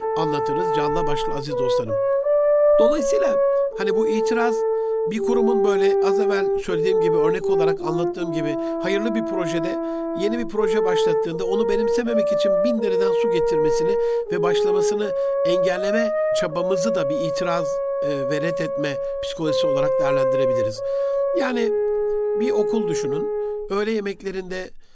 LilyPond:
\new Staff \with { instrumentName = "horn" } { \time 4/4 \tempo 4 = 81 a'2 b'8 cis''8 d''4 | cis''4 a'2 g'4~ | g'4 a'4 g'8 f'8 e'4~ | e'2~ e'16 a'4 ais'8.~ |
ais'16 d''4 ais'2 gis'8.~ | gis'16 cis''4 dis''4 cis''4.~ cis''16~ | cis''2~ cis''16 c''4.~ c''16 | cis''4 gis'2. | }